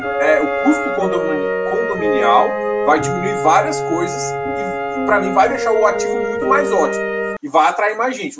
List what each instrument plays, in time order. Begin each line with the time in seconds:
0.00 tuba C#4, trombone G#4, horn C#5, trumpet F5
0.96 tuba F#3, trombone A#4, trumpet D#5
1.98 tuba G#3, trombone G#4, horn C5
2.96 tuba C#3, horn C#5, trumpet F5
4.44 tuba C#4
4.94 tuba C4
5.46 tuba A#3, trombone A#4
5.91 tuba G#3
6.41 tuba G3, trumpet D#5